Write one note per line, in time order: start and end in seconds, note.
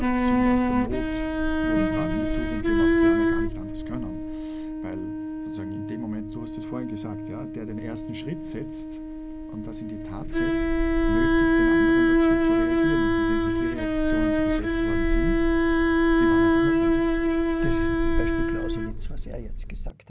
0.00 0.86 B3
0.92 2.62 D#4
2.62 3.48 E4
3.48 10.32 D#4
10.32 13.75 E4
13.75 14.61 D#4
14.61 18.90 E4